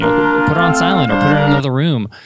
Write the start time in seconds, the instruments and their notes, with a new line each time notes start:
0.00 bassoon A#3, clarinet D4, oboe F4, flute A#4
0.50 bassoon A3, clarinet C4, flute F5
1.07 bassoon G3, clarinet D4, oboe C5
1.36 oboe A#4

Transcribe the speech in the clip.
You know, put it on silent or put it in another room.